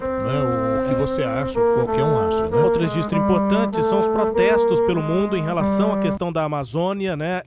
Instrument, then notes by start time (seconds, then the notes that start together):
bassoon
0.00 C4
1.54 A#3
1.86 A3
2.51 A#3
2.80 G#3
3.10 G3
3.71 A3
4.33 A#3
4.92 G#3
5.58 G3